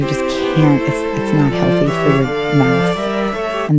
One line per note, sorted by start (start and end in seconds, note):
0.00 0.37 C4
0.00 1.48 E4
0.00 0.73 G4
0.00 1.49 C5
0.37 0.74 B3
0.73 1.11 A3
0.73 1.84 A4
1.11 1.48 G3
1.48 1.84 F3
1.48 1.85 F4
1.48 1.86 D5
1.84 2.21 E3
1.84 2.22 G4
1.84 2.22 C#5
1.84 2.21 E5
2.21 2.59 D3
2.21 2.96 A4
2.21 3.33 D5
2.21 2.95 F5
2.63 2.95 F3
2.95 3.32 G3
2.95 3.33 A#4
2.95 3.69 E5
3.33 3.69 A3
3.33 3.51 A4
3.33 3.69 C#5
3.52 3.69 G4